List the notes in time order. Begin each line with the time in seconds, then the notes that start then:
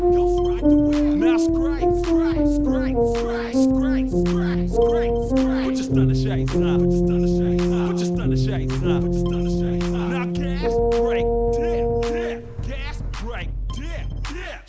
0.00 F4
0.61 D4
1.19 E4
1.81 F4
2.05 E4
2.35 D4
2.66 C4
2.94 A#3
3.52 C4
4.11 F3
4.73 A#3
5.29 C4
5.90 C3
6.52 F3
8.23 C3
8.83 F3
10.62 A#3